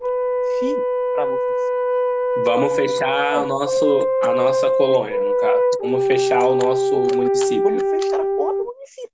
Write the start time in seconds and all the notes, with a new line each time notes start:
0.00 B4
3.63 C5
5.09 B4
5.79 G4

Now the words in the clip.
se para vocês Vamos fechar o nosso, a nossa colônia, no caso. Vamos fechar o nosso município. Vamos fechar a porra do município.